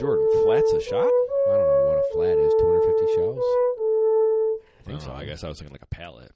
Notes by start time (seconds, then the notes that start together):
0.00 A4
0.86 B4
1.27 C#5
2.10 A4
3.36 B4
3.77 A4